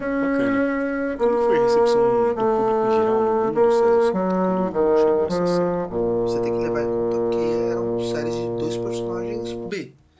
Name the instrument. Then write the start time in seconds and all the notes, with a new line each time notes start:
bassoon
0.00 C#4
1.18 A#3
2.35 A3
3.54 A#3
4.12 F#3
4.72 D#3
5.28 F3
5.90 A#2